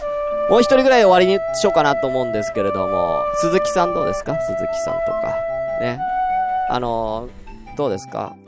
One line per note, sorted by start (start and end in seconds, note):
0.00 0.85 D5
0.88 2.54 E5
2.54 4.23 D5
4.24 5.93 E5
5.93 6.78 F#5